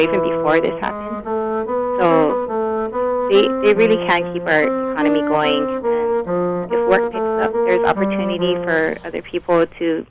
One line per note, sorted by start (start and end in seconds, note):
0.00 0.80 E3
0.80 1.22 G#3
1.24 1.65 A3
1.65 2.07 B3
2.08 2.27 C4
2.27 2.47 B3
2.47 2.89 A3
2.91 3.32 B3
3.32 3.73 C4
3.73 4.57 F3
4.60 4.97 C4
4.97 5.39 D4
5.42 5.82 C4
5.82 6.24 A#3
6.25 6.67 F3
6.69 7.11 A#3
7.12 7.52 A3
7.52 7.94 A#3
7.95 8.36 G3
8.37 8.79 F3